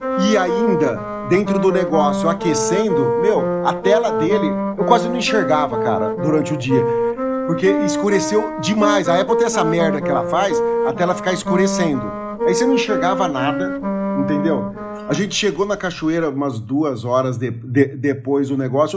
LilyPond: \new Staff \with { instrumentName = "bassoon" } { \time 4/4 \tempo 4 = 126 c'4 ais4 gis4 g8 f8 | g4 a4 ais4 f4 | ais8 a8 g4 f4 c'4 | a4 f4 ais4 c'4 |
d'4 dis'4. d'8 c'8 ais8 | a8 g8 f4 ais4 gis4 | g4 gis4 ais4 c'4 | cis'4 g2 gis4 | }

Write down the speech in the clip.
E ainda, dentro do negócio, aquecendo, meu, a tela dele, eu quase não enxergava, cara, durante o dia. Porque escureceu demais. A Apple tem essa merda que ela faz, a tela ficar escurecendo. Aí você não enxergava nada, entendeu? A gente chegou na cachoeira umas duas horas de- de- depois do negócio.